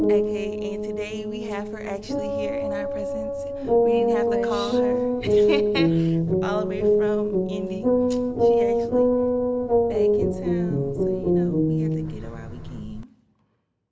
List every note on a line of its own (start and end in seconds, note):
0.00 2.09 G#3
2.09 3.65 C#4
3.67 4.71 A#3
4.71 5.23 B3
5.26 5.74 G#3
5.74 6.27 E3
6.29 6.79 F#3
6.79 7.31 G#3
7.31 7.83 F#3
7.83 8.35 B3
8.38 8.90 A#3
8.91 9.68 B3
9.68 9.93 A#3
9.93 10.19 G#3
10.20 10.45 F#3
10.45 10.70 F3
10.70 10.96 C#3
10.98 11.24 F#3
11.25 11.50 F3
11.50 12.02 D#3